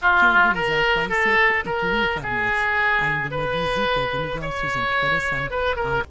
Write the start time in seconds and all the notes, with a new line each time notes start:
0.01 F4
0.54 A#4
1.09 A4
1.65 A#4
2.22 G#4
3.30 B4
4.41 C#5
5.50 B4
5.76 A#4